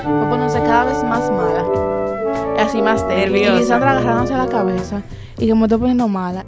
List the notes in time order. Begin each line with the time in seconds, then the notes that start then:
0.00 D3 D4 A4 F#5
0.59 D4
0.81 C#4
1.10 B3 B4
1.37 A3
1.65 G3 E5
2.18 A3 C#4 A4
2.45 D5
2.74 A#3 G4 E5
3.02 F#4
3.27 F#3 B3 D5
3.79 B2 G#3 F4
4.34 F#3 A#3 F#4 C#5